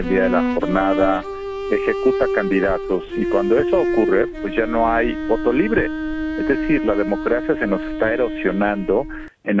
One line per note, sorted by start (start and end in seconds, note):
0.02 0.60 B3
0.60 1.22 D4
1.22 3.08 G4
3.09 4.32 F4
4.32 9.27 D#4